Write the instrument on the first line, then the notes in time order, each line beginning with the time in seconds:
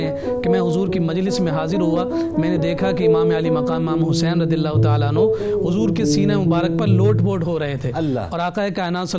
tuba
0.00 C#4
0.24 B3
0.43 A#3
0.87 F#3
1.26 B3
1.48 C#4
1.73 D#4
1.93 B3
2.10 E4
2.33 D#4
2.57 C#4
2.79 B3
3.00 A3
3.43 B3
3.86 E3
4.72 A2
5.14 A3
5.39 G#3
5.56 F#3
5.76 E3
5.99 D3
6.45 E3
6.85 A2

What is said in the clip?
ہیں کہ میں حضور کی مجلس میں حاضر ہوا۔ میں نے دیکھا کہ امام علی مقام امام حسین رضی اللہ تعالیٰ عنہ حضور کے سینہ مبارک پر لوٹ پوٹ ہو رہے تھے اللہ۔ اور آقا کائنات صلی